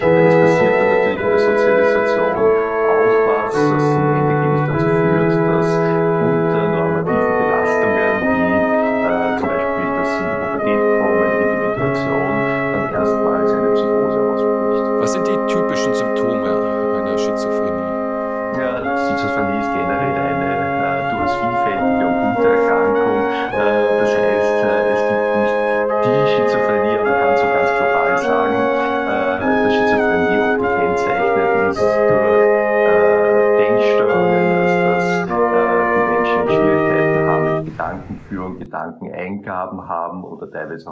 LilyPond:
<<
  \new Staff \with { instrumentName = "trumpet" } { \time 4/4 \tempo 4 = 51 e''4 b'4 cis''4 b'4~ | b'2 dis''4. e''16 fis''16 | e''4 dis''4 e''4 dis''4~ | dis''1 |
f''2.~ f''8 fis''8 | gis''2 dis''4 f''4 | fis''4 gis''8 fis''8 f''4 dis''4~ | dis''4 f''4 d''4 dis''4 | }
  \new Staff \with { instrumentName = "horn" } { \time 4/4 gis'8 a'8 b'4 a'2 | gis'2 a'4 gis'4~ | gis'1~ | gis'1~ |
gis'2. ais'4 | c''2. cis''4~ | cis''4 gis'4. ais'8 c''4~ | c''2 ais'2 | }
  \new Staff \with { instrumentName = "trombone" } { \time 4/4 b4 e'2 fis'4 | e'2 fis'8 e'8 dis'4 | cis'4 c'4 cis'4 c'4~ | c'1 |
cis'2 f'8 dis'8 cis'4 | dis'2 gis'2 | cis'4 dis'4 f'8 g'8 gis'4~ | gis'2 f'4 g'4 | }
  \new Staff \with { instrumentName = "tuba" } { \time 4/4 e8 fis8 gis4 a4 d4 | e2 b4 c'4 | cis'4 gis4 cis4 gis4~ | gis1 |
cis'4 cis4 cis'8 c'8 ais4 | gis2. cis'4 | ais4 c'4 cis'4 gis4~ | gis4 f4 ais4 dis4 | }
>>